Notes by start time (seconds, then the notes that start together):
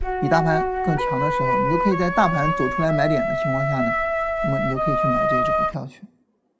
0.02 F#4
0.97 B4
1.90 C#5
2.87 E5
4.74 D#5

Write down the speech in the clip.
比大盘更强的时候，你就可以在大盘走出来买点的情况下呢。那么你就可以去买这一只股票去，